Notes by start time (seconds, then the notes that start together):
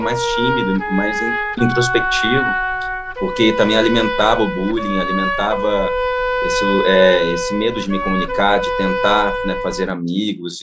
0.00 A#4
0.79 G#4
1.57 F#4
3.15 B4
4.75 C#5
5.49 B4
7.88 C#5
8.27 B4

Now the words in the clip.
mais tímido mais introspectivo porque também alimentava o bullying alimentava esse, é, esse medo de me comunicar, de tentar né, fazer amigos